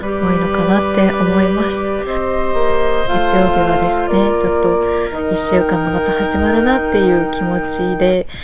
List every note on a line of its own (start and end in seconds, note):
0.00 2.03 G3
0.00 3.07 G4
0.00 2.05 B4
0.00 2.05 D5
2.05 2.53 C4
2.05 4.09 C5
2.05 3.07 D#5
2.53 3.04 A#3
3.07 4.07 A3
3.07 5.10 F4
3.07 4.07 F5
4.07 5.09 A#3
4.07 8.14 A#4
4.07 5.08 D5
5.10 8.14 D#3
5.10 8.14 D#4
5.10 5.58 D#5
5.58 8.13 G5